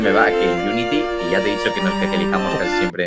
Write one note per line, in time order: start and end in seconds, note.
0.00 0.30 D4
0.00 1.75 F4
0.00 0.56 A4
0.00 1.18 F5
0.30 0.59 C4
0.56 1.75 A#3
0.56 2.31 D5
1.18 2.33 A#5
1.75 2.33 G3
1.75 2.63 G4
2.33 2.63 C4
2.33 2.61 D#5
2.33 2.90 A5
2.61 2.90 D4
2.61 2.90 F4
2.61 2.90 F5